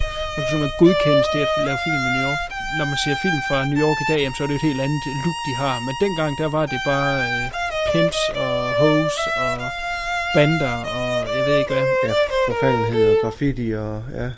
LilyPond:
\new Staff \with { instrumentName = "violin" } { \time 4/4 \tempo 4 = 144 dis''2 d''4 dis''4 | f''2 g''2~ | g''4 a''4 ais''2~ | ais''1 |
g''2 f''8 dis''8 d''8 dis''8 | d''2 e''4 f''4~ | f''2 dis''4 d''4 | c''4 d''8 c''8 ais'4 a'4 | }